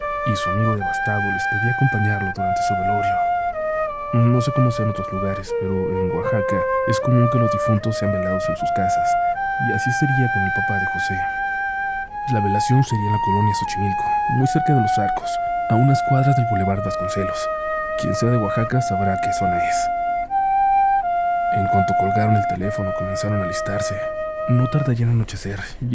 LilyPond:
\new Staff \with { instrumentName = "flute" } { \time 4/4 \tempo 4 = 77 d''4 g''2 f''4~ | f''8 dis''8 d''2 ais'4 | c''4 d''4 dis''4 f''4 | g''2.~ g''8 gis''8~ |
gis''8 ais''4 gis''4 fis''4 f''8~ | f''4. dis''2~ dis''8 | f''2 g''4 f''4~ | f''4 dis''2. | }